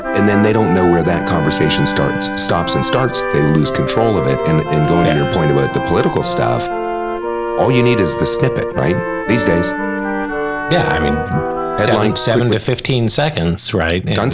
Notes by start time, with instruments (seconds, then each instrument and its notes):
0.00 bassoon C4, clarinet E4, oboe G4, flute E5
0.26 bassoon B3, clarinet D4
0.51 bassoon A3, clarinet C4, oboe A4, flute F#5
1.02 bassoon G3, clarinet D4, oboe B4, flute G5
2.55 bassoon C4, clarinet E4, oboe C5
3.07 bassoon B3, clarinet G4, oboe D5
3.60 bassoon C4, oboe C5, flute E5
3.84 flute D5
4.12 bassoon A#3, flute E5
4.26 bassoon C4
4.35 bassoon A#3
4.63 bassoon A3, clarinet F4, flute F5
4.87 bassoon D4
5.14 bassoon C4, flute G5
5.66 bassoon C3, clarinet E4
6.15 bassoon F3, clarinet F4, flute F5
6.69 bassoon A3
7.20 bassoon A#3, oboe A#4, flute D5
8.73 bassoon F3, oboe A4, flute C5
9.01 clarinet E4
9.24 bassoon F#3, clarinet D4, flute D5
9.76 bassoon G3, flute A#4
10.02 oboe G4
10.27 bassoon D3, oboe F#4, flute A4
10.76 bassoon D#3, clarinet B3, flute B4
11.29 bassoon E3, flute G4
11.54 oboe E4
11.79 bassoon B2, flute F#4
12.08 oboe D#4